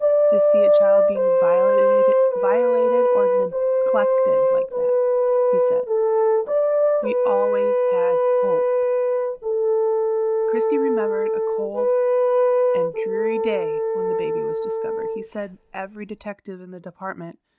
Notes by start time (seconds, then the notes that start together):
0.00 D5
1.16 C5
2.31 B4
3.51 C5
4.70 B4
5.87 A4
6.47 D5
7.03 B4
9.42 A4
11.73 B4
12.94 A4